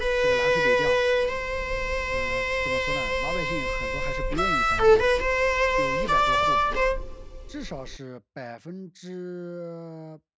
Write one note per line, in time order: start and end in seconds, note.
0.00 1.28 B4
1.28 4.33 C5
4.37 4.79 E5
4.79 4.99 A4
4.99 5.19 B4
5.19 6.06 C5
6.08 6.73 D5
6.75 6.97 C5